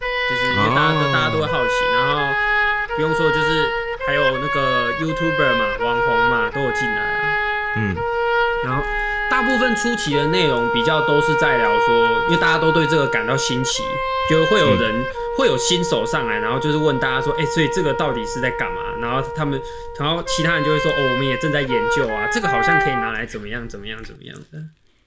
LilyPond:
\new Staff \with { instrumentName = "oboe" } { \time 4/4 \tempo 4 = 83 b'4 cis''4 b'4 gis'4 | ais'4. c''8 cis''4 c''4 | ais'4 gis'2 ais'4 | gis'2 ais'2~ |
ais'2. c''4~ | c''4 ais'2.~ | ais'1 | c''2 ais'8 gis'8 g'4 | }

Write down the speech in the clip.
就是因为大家都、哦。大家都会好奇，然后 不用说就是还有那个 YouTuber 嘛，网红嘛都有进来啊，嗯，然后大部分初期的内容比较都是在聊说，因为大家都对这个感到新奇，就会有人、会有新手上来，然后就是问大家说，哎、所以这个到底是在干嘛？然后他们，然后其他人就会说，哦，我们也正在研究啊，这个好像可以拿来怎么样怎么样怎么样的。